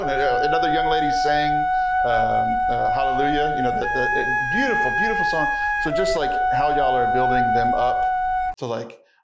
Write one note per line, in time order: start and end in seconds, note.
0.00 3.81 F#5
3.81 5.87 G#5
5.89 6.18 E5
6.19 8.54 F#5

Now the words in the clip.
And uh, another young lady sang um, uh, Hallelujah, you know, the, the beautiful, beautiful song. So just like how y'all are building them up to like